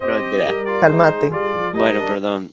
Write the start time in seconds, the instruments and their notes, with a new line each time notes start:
0.00 tuba C4, trombone G4, horn C5, trumpet D#5
0.44 tuba G3, horn A#4
0.65 trombone F4, trumpet D5
0.86 tuba G#3, trombone D#4, horn G#4, trumpet C5
1.31 tuba G3, trombone F4, trumpet D5
1.53 tuba F3
1.72 tuba G3, trombone D#4, horn A#4, trumpet D#5
1.98 trombone D4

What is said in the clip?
No, mentira. Cálmate. Bueno, perdón.